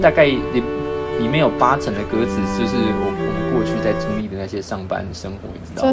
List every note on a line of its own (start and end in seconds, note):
0.00 2.09 D3
0.00 3.16 D4
0.00 2.10 F#4
0.00 2.10 A4
2.10 3.14 G3
2.10 4.20 G4
2.10 3.15 B4
3.14 4.20 E3
3.14 4.21 E4
3.14 4.21 C#5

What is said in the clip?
大概里里面有八成的歌词，就是我我们过去在经历的那些上班生活，你知道吗？